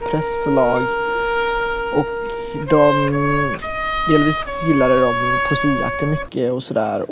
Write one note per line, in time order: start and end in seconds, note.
0.00 2.66 A#4
2.66 3.11 C5
3.11 3.56 C#5
3.61 4.45 D#5
4.45 6.24 C#5